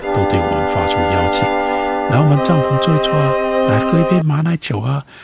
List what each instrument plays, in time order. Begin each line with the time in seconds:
0.00 cello B3, trombone D4, saxophone G4, violin F5
2.33 trombone C4, cello C4, violin D#5